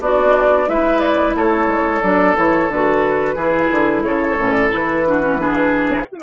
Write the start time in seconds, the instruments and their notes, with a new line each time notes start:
0.00 bassoon B3, oboe D4, clarinet F#4, flute D5
0.68 bassoon G#3, clarinet E4, oboe B4, flute E5
0.99 flute D5
1.34 bassoon A3, oboe A4, flute C#5
1.67 bassoon G#3
2.02 bassoon F#3, clarinet D4, flute D5
2.35 bassoon E3, clarinet E4, flute C#5
2.68 bassoon D3, clarinet F#4, flute B4
3.35 bassoon E3, clarinet E4, oboe G#4
3.71 bassoon D3
4.03 bassoon C#3, oboe A4, flute C#5
4.37 bassoon A2, clarinet C#4
4.52 flute D5
4.69 bassoon E3, clarinet E4, flute B4
5.06 clarinet D4, oboe F#4
5.21 clarinet C#4
5.38 clarinet D4, oboe G#4